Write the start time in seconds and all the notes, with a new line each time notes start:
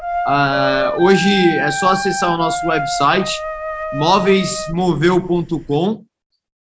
0.00 F5
0.50 D5
0.98 G5
2.37 F5
3.10 D#5